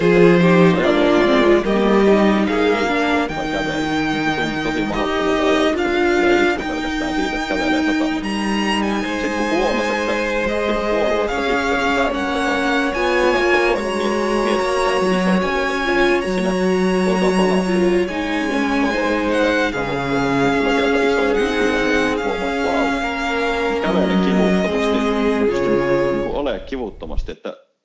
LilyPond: <<
  \new Staff \with { instrumentName = "violin" } { \time 4/4 \tempo 4 = 73 c''4 d''4 dis''4 f''4 | g''2 dis''4 f''4 | g''2 ais''8. gis''4~ gis''16~ | gis''8. dis''4 f''4 fis''4 gis''16~ |
gis''8. ais''2 gis''4 ais''16~ | ais''2 gis''4. fis''8 | f''2 fis''4 f''4~ | f''4 dis''2 cis''4 | }
  \new Staff \with { instrumentName = "violin" } { \time 4/4 gis'8 g'8 f'4 g'4 gis'8 ais'8~ | ais'1~ | ais'2. c''4~ | c''4.~ c''16 cis''2~ cis''16~ |
cis''1~ | cis''2. c''4 | gis'1 | ais'2 gis'2 | }
  \new Staff \with { instrumentName = "viola" } { \time 4/4 f'8 dis'8 d'8 c'16 f'16 ais8 dis'4 d'8 | dis'2 g'4 f'4 | dis'1~ | dis'8. gis'2 cis'4 f'16~ |
f'8. fis'2~ fis'8 f'8 fis'16~ | fis'4. f'8 dis'8 cis'8 dis'4 | cis'2 dis'4 cis'4~ | cis'2 c'4 f'4 | }
  \new Staff \with { instrumentName = "cello" } { \time 4/4 f4 ais8 gis8 g4 ais4 | dis2 dis'4 d'4 | dis'2 g4 gis4~ | gis4.~ gis16 cis'4 ais4 b16~ |
b16 ais8 gis4 ais8 fis8 cis'4 fis16~ | fis2 gis2 | cis4 cis'4 c'4 cis'4 | ais4 fis4 gis4 cis4 | }
>>